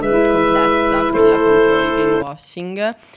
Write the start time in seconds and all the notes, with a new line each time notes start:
0.00 G#3 E4 B4 E5
1.12 A3 A4 C5